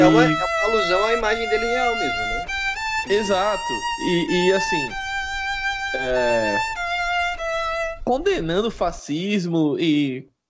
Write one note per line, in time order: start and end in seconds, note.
0.00 1.22 E5
1.23 2.45 F5
2.48 2.75 G5
2.75 3.06 A5
3.06 4.27 A#5
4.27 4.89 A5
4.90 6.12 G5
6.14 6.75 A5
6.75 7.36 F5
7.38 7.99 E5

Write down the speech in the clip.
É, uma, é uma alusão à imagem dele real mesmo, né? Exato. E, e assim, é, condenando o fascismo e